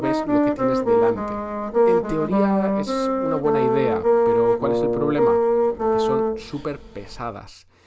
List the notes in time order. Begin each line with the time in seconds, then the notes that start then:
0.00 D#4
0.26 D4
0.57 C4
0.84 A#3
1.15 G#3
1.73 A#3
2.01 G#3
2.29 G3
2.85 C4
3.42 A3
4.02 A#3
4.58 A#2
5.15 A#3
5.77 A3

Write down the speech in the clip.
ves lo que tienes delante. En teoría es una buena idea, pero ¿cuál es el problema? Que son súper pesadas.